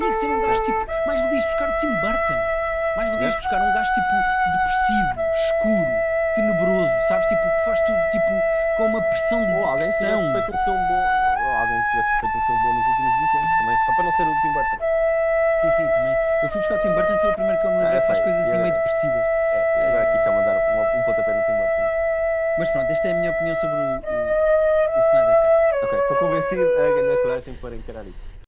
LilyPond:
\new Staff \with { instrumentName = "flute" } { \time 4/4 \tempo 4 = 70 a'4 e''2. | fis''2 e''2~ | e''1~ | e''16 fis''4 gis''4 a''4.~ a''16~ |
a''4~ a''16 e''2 dis''8.~ | dis''16 e''2.~ e''8.~ | e''1 | dis''4 e''4 cis''4 b'4 | }